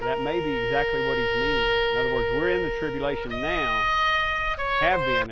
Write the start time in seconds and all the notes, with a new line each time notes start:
0.00 A#4
3.29 D#5
4.57 C#5
4.92 C5